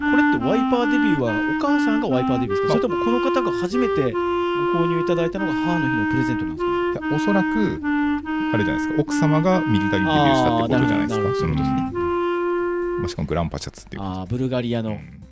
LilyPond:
\new Staff \with { instrumentName = "clarinet" } { \time 4/4 \tempo 4 = 146 d'4 c'4 d'4 dis'4 | d'4 c'4 g'4 f'4~ | f'4 g'4 f'2~ | f'4 dis'2. |
f'4 dis'2 d'4 | dis'2 d'4 dis'4~ | dis'2 d'4 g'4 | c'4 f'2. | }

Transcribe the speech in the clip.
これってワイパーデビューはお母さんがワイパーデビューですか？あ。それともこの方が初めてご購入いただいたのが母の日のプレゼントなんですかね？いやおそらくあれじゃないですか。奥様がミリタリーデビューしたってことじゃないですか。そういうことですね。うんまあ、しかもグランパシャツっていうああ、ブルガリアの、うん。